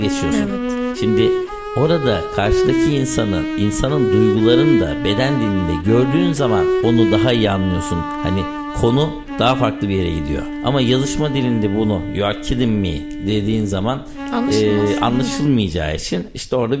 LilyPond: \new Staff \with { instrumentName = "viola" } { \time 4/4 \tempo 4 = 123 cis'4 b4 fis'4 gis'4~ | gis'4 fis'8 e'8 dis'2 | fis'4 e'4 d'2 | cis'4 fis'4 e'4 d'4~ |
d'2. cis'4 | d'1~ | d'1~ | d'4 cis'4 d'4 cis'4 | }